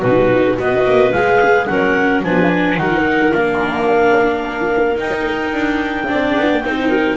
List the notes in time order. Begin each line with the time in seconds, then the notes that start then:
0.00 B2 D#4 F#4 B4
0.56 B3 F#4 B4 D#5
0.84 A#3
1.12 G#3 G#4 F5
1.65 F#3 C#4 A#4 F#5
2.22 F3 D4 B4 G#5
2.77 D#3 D#4 A#4 F#5
3.31 A#3 D4 F5
4.95 D#4 G5
5.52 D4
6.07 C4 D4 D5
6.36 B3
6.64 C4 D#4 C5
6.88 A#4